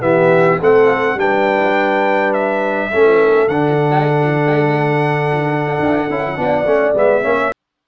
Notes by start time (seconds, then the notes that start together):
0.00 E3 B3 G4 E5
0.59 A3 C4 A4 F#5
1.14 G3 D4 B4 G5
2.33 E5
2.91 A3 C#4 A4
3.48 D3 D4 F#5
5.79 D4
6.09 C#4 E4
6.36 B3 D4 D5
6.65 A3 C#4
6.94 G#3 B3 E5
7.22 A#3 C#4 C#5